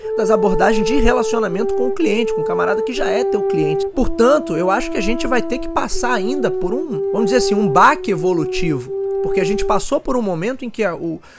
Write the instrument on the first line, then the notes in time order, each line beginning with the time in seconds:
horn
0.00 A4
1.47 G4
2.00 A4
2.92 G4
3.93 E4
5.91 F#4
6.88 G4
7.88 F#4
8.85 G4